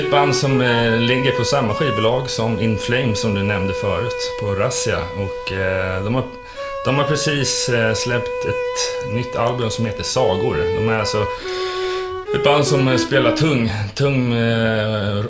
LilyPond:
\new Staff \with { instrumentName = "violin" } { \time 4/4 \tempo 4 = 142 fis'4 gis'8 ais'8 b'2 | cis''4 b'2.~ | b'1~ | b'2.~ b'8 cis''8~ |
cis''4. b'2~ b'8~ | b'1 | a'2 b'4 fis'4~ | fis'4 gis'4 fis'8 e'8 dis'4 | }